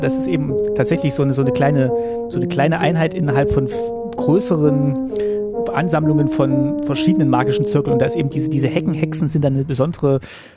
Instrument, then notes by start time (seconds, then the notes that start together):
tuba
0.00 C4
0.48 G#3
0.92 C#4
1.42 B3
1.87 A#3
2.32 F3
2.79 F#3
3.25 G#3
3.71 A#3
4.16 B3
4.64 C4
5.10 G#3
5.53 A#3
6.02 D#4
6.50 D4
6.94 D#4
7.39 G#3
7.86 A#3
8.30 D#3